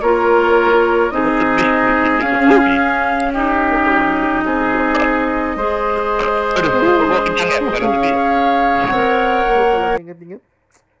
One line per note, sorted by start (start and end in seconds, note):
0.00 1.10 A#3
0.00 1.11 F4
0.00 1.12 A#4
0.00 1.10 C#5
1.10 2.21 C4
1.10 2.21 D#4
1.10 3.33 G#4
1.10 2.20 D#5
2.20 3.32 C#4
2.20 4.43 C#4
2.20 3.31 F5
3.33 5.57 D#4
3.33 4.44 G4
3.33 7.78 D#5
4.44 5.55 C4
4.44 5.56 G#4
5.56 7.78 G#3
5.56 8.91 G#4
5.56 7.78 C5
7.78 8.89 C#4
7.78 9.97 C#5
7.78 8.86 F5
8.86 9.44 C4
8.86 9.97 F#5
8.93 9.97 A#4
9.47 9.97 A#3